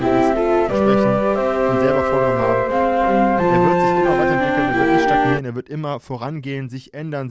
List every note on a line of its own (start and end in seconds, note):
0.00 0.68 C4
0.00 0.34 E4
0.00 0.34 G4
0.00 0.69 E5
0.35 0.68 F4
0.35 0.68 A4
0.68 1.35 G3
0.68 2.69 G4
0.68 1.35 B4
0.68 1.35 D5
1.35 2.36 C4
1.35 4.71 C5
1.35 2.69 E5
2.36 2.68 A#3
2.68 3.02 G#3
2.68 3.37 C4
2.68 3.38 F5
3.04 3.38 G3
3.38 4.06 F3
3.38 4.38 F4
3.38 4.04 A5
4.04 4.74 C4
4.04 5.39 G5
4.38 4.72 D4
4.71 5.39 A#3
4.71 5.06 E4
4.71 5.38 G4
5.06 5.39 D4